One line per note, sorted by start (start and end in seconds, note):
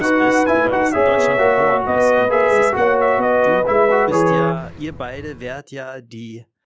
0.00 0.45 D#4
0.00 0.47 F#4
0.00 0.92 B4
0.00 0.45 F#5
0.45 0.69 E4
0.45 0.71 E4
0.45 0.68 G#5
0.70 0.94 D#4
0.70 0.93 F#4
0.70 0.91 F#5
0.91 1.16 C#4
0.91 1.37 G#4
0.91 1.83 C#5
0.91 1.82 E5
1.16 1.38 B3
1.37 1.84 A#3
1.37 2.28 F#4
1.86 2.30 B3
1.86 2.77 B4
1.86 2.30 D#5
2.29 2.49 A#3
2.29 2.72 G#4
2.29 2.76 E5
2.49 2.72 G#3
2.72 3.17 A#3
2.72 3.63 F#4
2.72 2.99 F#5
2.78 3.22 C#5
3.00 3.21 E5
3.17 3.62 B3
3.17 4.58 B4
3.17 3.66 D#5
3.66 4.10 G#3
3.66 3.88 E4
3.66 4.11 E5
3.91 4.11 F#4
4.10 4.56 E3
4.10 4.56 G#4
4.10 4.56 C#5